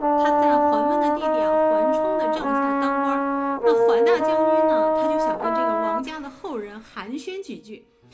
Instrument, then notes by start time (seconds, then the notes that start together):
trombone
0.00 D4
1.20 D#4
2.42 C#4
3.60 A#3
4.18 D#4
5.43 E4